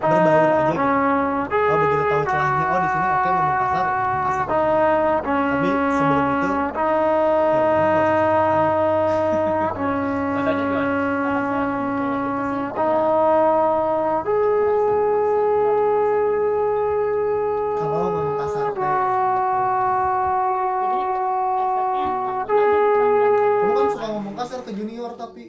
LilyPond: \new Staff \with { instrumentName = "trombone" } { \time 4/4 \tempo 4 = 80 dis'4 cis'4 gis'4 fis'4~ | fis'2 dis'4 cis'4~ | cis'4 dis'2.~ | dis'4 cis'2.~ |
cis'4 dis'2 gis'4~ | gis'1~ | gis'4 fis'2.~ | fis'2 gis'2 | }